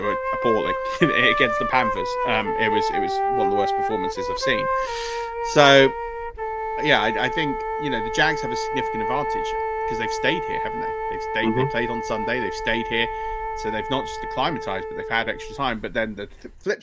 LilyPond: \new Staff \with { instrumentName = "flute" } { \time 4/4 \tempo 4 = 123 c''2 d''4. c''8 | b'4 a'4 g'2 | a'8 b'8 c''4 ais'2~ | ais'4 a'2.~ |
a'1~ | a'1~ | a'1~ | a'1 | }